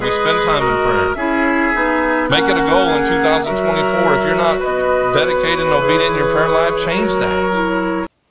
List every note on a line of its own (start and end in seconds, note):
0.00 1.15 G#3
0.00 0.57 G#4
0.00 0.58 B4
0.00 1.14 D#5
0.57 1.14 F#4
0.57 1.16 A#4
1.14 1.72 C#4
1.14 1.74 E4
1.14 2.29 G#4
1.14 2.29 E5
1.74 2.32 B3
1.74 2.28 D#4
2.28 3.47 A#3
2.28 3.44 C#4
2.28 2.86 F#4
2.28 3.43 F#5
2.86 3.44 G#4
3.43 4.64 F#3
3.43 5.77 F#4
3.43 4.59 A#4
3.43 4.58 E5
4.59 5.77 B3
4.59 6.89 B4
4.59 5.20 D#5
5.20 8.07 C#5
5.77 6.92 E3
5.77 6.93 G#4
6.90 8.07 F#3
6.90 7.51 F#4
6.90 8.05 A#4
7.52 8.07 E4